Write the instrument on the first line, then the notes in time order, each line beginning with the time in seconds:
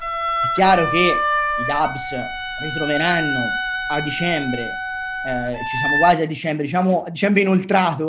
oboe
0.00 E5
0.62 D5
1.83 F#5
5.53 A5